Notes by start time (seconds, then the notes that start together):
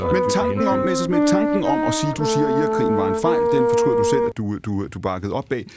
0.00 B3
0.55 C4
1.10 D4
1.62 D#4
2.18 A3
3.22 A#3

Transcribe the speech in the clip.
og Men tanken om. Messerschmidt, tanken om at sige, du siger, at Irakkrigen var en fejl, den fortryder du selv, at du, du, du bakkede op bag.